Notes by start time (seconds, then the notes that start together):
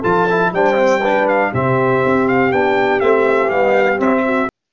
0.00 F3 F4 A4 A5
0.30 E4
0.52 G3 D4 C5 G5
0.75 C4
1.00 D4 B4
1.28 F5
1.53 C3 C4 G4 E5
2.05 C4
2.28 F5
2.51 B3 D4 G5
3.00 A3 C4 E5
3.49 G3 B3 F5
3.97 C4 E5
4.25 F#4